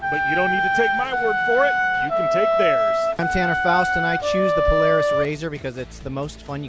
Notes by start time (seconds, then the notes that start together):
0.00 G5
1.10 F#5
2.09 E5
3.19 F#5
4.21 D5